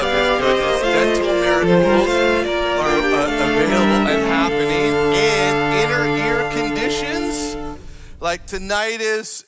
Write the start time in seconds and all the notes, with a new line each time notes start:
0.00 B3 G4 D5 F5
0.39 C4 C5 D#5
0.59 A#3
0.79 A3 F4 F5
1.01 D#5
1.20 A#3 D5
1.43 A#4
1.60 F3 A4 C5
1.83 G3 A#4
2.03 A3 C5 F5
2.43 A#3 A#4 D5
2.84 D4 F4 G5
3.02 G4
3.26 A3 A4 F5
3.66 G3 A#4 E5
4.07 A3 C#4 A4
4.26 F5
4.47 D3 D4